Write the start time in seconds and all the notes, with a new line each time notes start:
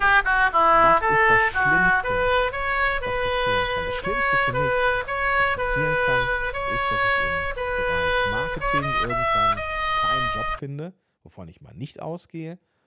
0.00 G4
0.24 F#4
0.52 E4
1.00 A4
1.54 F#4
2.03 B4
2.51 C#5
3.01 B4
4.03 C#5
4.53 B4
5.07 C#5
5.57 B4
6.53 C#5
7.56 B4
8.60 C#5
8.81 D#5
9.08 E5
9.56 D#5